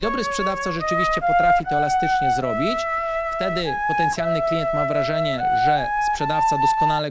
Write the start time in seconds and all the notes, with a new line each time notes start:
0.01 C#5
0.79 D#5
1.21 F5
1.63 F#5
2.41 E5
3.64 G#5
4.16 E5
5.37 F#5
5.76 G#5
6.19 A5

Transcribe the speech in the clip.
dobry sprzedawca rzeczywiście potrafi to elastycznie zrobić. Wtedy potencjalny klient ma wrażenie, że sprzedawca doskonale